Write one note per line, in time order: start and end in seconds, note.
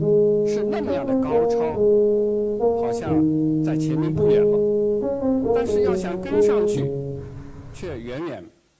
0.00 0.86 G#3
0.86 1.07 C#4
1.07 1.28 C4
1.30 1.73 A#3
1.74 2.59 G#3
2.59 3.03 A#3
3.06 4.15 D#3
4.15 5.01 G#3
5.01 5.21 C#4
5.21 5.43 C4
5.44 5.66 A#3
5.67 5.84 G#3
5.84 6.28 F#3
6.31 6.74 G#3
6.74 7.18 C#3